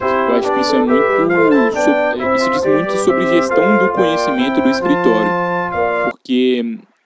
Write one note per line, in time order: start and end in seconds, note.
0.00 0.41 C4
0.00 0.43 E4
0.00 0.66 G4
0.00 0.42 C5
0.41 0.85 B3
0.41 0.86 D4
0.41 0.88 D5
0.66 0.87 A4
0.86 1.08 A3
0.86 1.30 G4
0.86 1.27 B4
0.86 1.29 E5
1.08 1.30 G3
1.27 1.71 C5
1.27 1.50 F5
1.35 1.75 A3
1.35 1.54 F4
1.50 1.73 E4
1.50 1.72 A5
1.73 2.19 B3
1.73 2.17 D4
1.73 2.18 D5
1.73 2.18 G5
2.18 2.62 C4
2.18 2.40 E4
2.18 2.85 C5
2.18 2.62 E5
2.40 2.62 F4
2.62 3.06 G3
2.62 3.49 G4
2.62 3.06 D5
2.86 3.07 B4
3.07 3.51 C4
3.07 3.94 C5
3.07 3.49 E5
3.49 3.94 A3
3.49 4.37 F4
3.49 3.93 F5
3.94 4.39 A#3
3.94 4.37 D5
3.94 4.84 G5
4.38 4.80 C4
4.38 4.81 E4
4.38 5.70 C5
4.80 5.67 F3
4.80 6.11 F4
4.80 5.71 A5
5.71 6.11 A#3
5.71 6.11 D5
5.71 6.11 F5